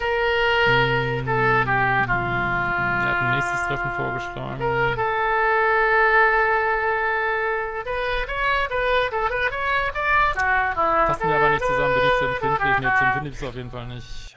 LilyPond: \new Staff \with { instrumentName = "oboe" } { \time 4/4 \tempo 4 = 145 ais'2. a'4 | g'4 f'2.~ | f'2. ais'4 | a'1~ |
a'2. b'4 | cis''4 b'4 a'8 b'8 cis''4 | d''4 fis'4 e'4 a'4 | b'2 a'8 g'8 fis'4 | }